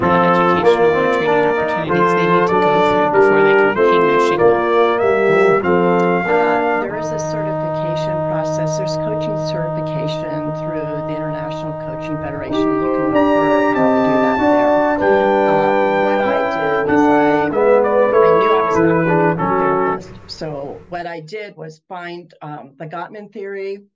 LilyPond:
<<
  \new Staff \with { instrumentName = "trumpet" } { \time 4/4 \tempo 4 = 96 a'4 d''2 c''4 | d''4 ais'4 c''4 d''4 | e''4 f''2 g''4~ | g''1~ |
g''1~ | g''4 ais''4 a''2 | g''2. fis''4 | e''8 d''8 cis''4 b'4 a'4 | }
  \new Staff \with { instrumentName = "horn" } { \time 4/4 f'2 ais'4 a'4~ | a'4 g'4 f'2 | g'4 a'4 ais'2~ | ais'1~ |
ais'1~ | ais'8 c''8 d''4 dis''4 d''4 | b'2~ b'8 a'4. | b'4. a'4 gis'8 fis'4 | }
  \new Staff \with { instrumentName = "trombone" } { \time 4/4 c'4 ais8 c'8 d'8 dis'8 f'4 | d'2 c'4 ais4~ | ais4 c'4 d'4 dis'4~ | dis'1~ |
dis'1 | g'2. fis'4 | d'2 e'4 d'4 | b4 e'4. d'8 cis'4 | }
  \new Staff \with { instrumentName = "tuba" } { \time 4/4 f4 ais2 f4 | fis4 g4 a4 ais4 | g4 f4 ais4 dis4~ | dis1~ |
dis1 | dis'4 d'4 c'4 d'4 | g2 cis'4 d'4 | gis4 a4 e4 fis4 | }
>>